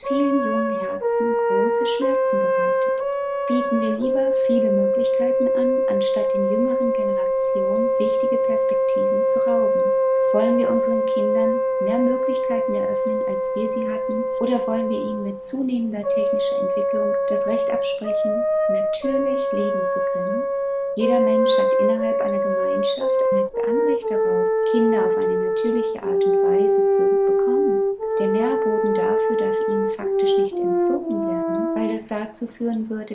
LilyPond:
\new Staff \with { instrumentName = "horn" } { \time 4/4 \tempo 4 = 60 cis''4 ais'4 c''4 cis''4 | c''1~ | c''1~ | c''1 |
cis''2 dis''4 cis''4~ | cis''4 c''4 cis''4 c''8 ais'8 | a'2 g'2 | a'2 g'8 f'8 e'4 | }